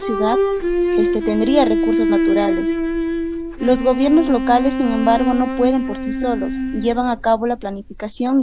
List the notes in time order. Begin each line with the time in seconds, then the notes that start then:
0.00 G4
0.61 F4
1.20 E4
3.57 C4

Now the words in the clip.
ciudad este, tendría recursos naturales. Los gobiernos locales, sin embargo, no pueden por sí solos, llevan a cabo la planificación